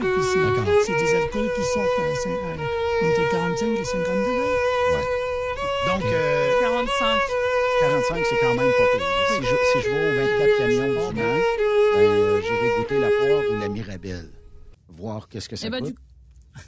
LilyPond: \new Staff \with { instrumentName = "violin" } { \time 4/4 \tempo 4 = 140 fis'4. gis'8 ais'4 b'4~ | b'2 ais'2~ | ais'4 b'2.~ | b'4 cis''4 b'2 |
cis''4 b'2 ais'4 | b'4 cis''4 b'4 gis'4~ | gis'2 ais'4 gis'4~ | gis'4 ais'4 gis'2 | }